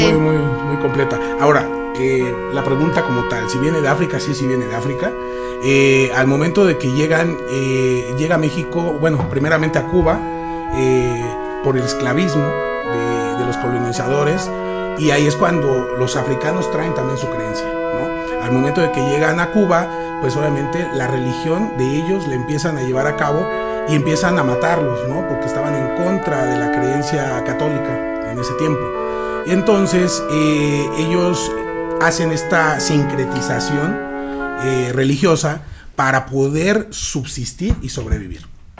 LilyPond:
<<
  \new Staff \with { instrumentName = "flute" } { \time 4/4 \tempo 4 = 55 ais'2 cis''2 | dis''1~ | dis''8. gis''2 e''4 fis''16~ | fis''4~ fis''16 e''8 dis''2 e''16~ |
e''8. fis''4 gis''2~ gis''16~ | gis''4 e''4 d''4 e''4 | fis''4 e''4 d''4 e''8 d''8 | cis''4 b'4 a'4 gis'4 | }
  \new Staff \with { instrumentName = "oboe" } { \time 4/4 f'2 ais'2 | b'1~ | b'2~ b'8. cis''4~ cis''16~ | cis''8. b'8 ais'8 b'2~ b'16~ |
b'1~ | b'4 cis''4 b'4 a'4~ | a'2 b'2~ | b'8 a'4 gis'4 fis'4 f'8 | }
  \new Staff \with { instrumentName = "clarinet" } { \time 4/4 cis'2 fis'2~ | fis'1~ | fis'8. e'4. fis'8 gis'4 cis'16~ | cis'8. fis'2. e'16~ |
e'4~ e'16 dis'8 e'2~ e'16~ | e'4. fis'4. e'4 | d'4 e'4 fis'4 e'4~ | e'4.~ e'16 d'16 cis'2 | }
  \new Staff \with { instrumentName = "bassoon" } { \time 4/4 ais2 fis2 | b2.~ b8. b,16~ | b,8. e4 e'8 dis'8 cis'8 b8 ais16~ | ais16 gis8 fis4 b4 a4 gis16~ |
gis16 e8 b4 e2~ e16~ | e4 a4 b4 cis'4 | d'4 cis'4 b8 a8 gis4 | a4 e4 fis4 cis4 | }
>>